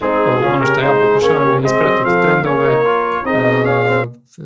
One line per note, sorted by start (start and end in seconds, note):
0.00 0.41 G#3
0.00 0.41 C4
0.00 0.40 D#4
0.00 0.60 G#4
0.40 0.83 C#3
0.40 0.80 C#4
0.40 0.60 F4
0.60 0.80 G4
0.60 0.80 A#4
0.80 1.21 G#3
0.80 1.21 D#4
0.80 1.42 G#4
0.80 1.21 C5
1.21 1.61 A#3
1.21 1.62 C#4
1.21 1.62 C#5
1.42 1.60 G4
1.60 1.82 G#3
1.60 2.44 C4
1.60 2.01 G#4
1.60 2.04 D#5
1.82 2.03 F#3
2.02 2.40 F3
2.02 2.41 A4
2.02 2.44 F5
2.40 3.21 A#3
2.40 2.64 C#4
2.40 3.22 A#4
2.40 3.25 C#5
2.65 2.84 D#4
2.84 3.24 F4
3.23 3.64 C4
3.23 3.65 D#4
3.23 4.04 G#4
3.23 3.65 D#5
3.64 4.04 C#4
3.64 3.85 C#4
3.64 4.04 F5
3.85 4.04 C4